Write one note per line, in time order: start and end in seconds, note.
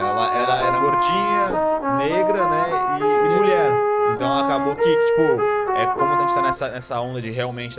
0.00 0.59 F#4
0.60 1.50 F4
1.51 1.81 D#4
1.81 2.09 C#4
2.09 2.38 D#4
2.38 2.67 F4
2.70 3.00 F#4
3.00 4.18 G#4
4.18 4.77 C#4
4.77 5.37 A#4
5.37 5.66 G#4
5.66 5.96 F#4
5.98 6.57 F4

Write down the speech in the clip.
Ela, ela ela era gordinha, negra, né? E e mulher. Mulher. Então acabou que, que, tipo, é como a gente tá nessa, nessa onda de realmente